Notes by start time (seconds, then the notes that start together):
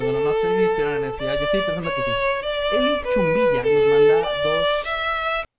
0.00 A4
1.18 D5
1.83 C#5
2.42 D5
3.04 B4
3.63 A4
4.23 D5
4.84 E5